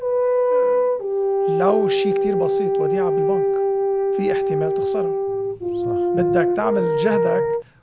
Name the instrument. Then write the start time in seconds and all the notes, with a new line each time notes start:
horn
0.00 B4
0.99 G4
5.60 F4
6.61 A#4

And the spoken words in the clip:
لو شيء كتير بسيط وديعة بالبنك في احتمال تخسرها صح. بدك تعمل جهدك